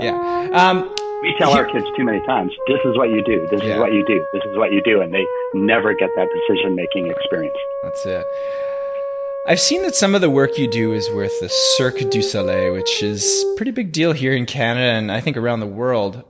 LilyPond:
\new Staff \with { instrumentName = "horn" } { \time 4/4 \tempo 4 = 141 f'4 fis'4 gis'2~ | gis'2 c''4 cis''4~ | cis''1 | b'4 ais'2. |
cis''1~ | cis''1 | ais'2. c''4 | g'4 c''4 ais'8 gis'8 g'4 | }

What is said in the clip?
Yeah, um, we tell our kids too many times, "This is what you do. This yeah. is what you do. This is what you do," and they never get that decision making experience. That's it. I've seen that some of the work you do is with the Cirque du Soleil, which is a pretty big deal here in Canada and I think around the world.